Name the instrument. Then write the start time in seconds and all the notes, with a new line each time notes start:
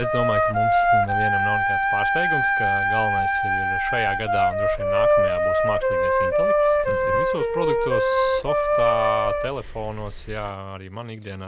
flute
0.00 D#5
0.53 F5
1.07 G5
4.25 F5
4.50 D#5
4.78 D5
5.27 D#5
5.81 C5
6.31 D5
6.84 C5
7.37 A#4
7.89 C5
8.45 D5